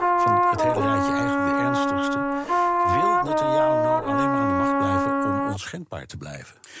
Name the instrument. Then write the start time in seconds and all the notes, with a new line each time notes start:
trombone
0.00 F4
0.57 D#4
0.77 C#4
2.48 F4
3.25 D#4
4.03 C#4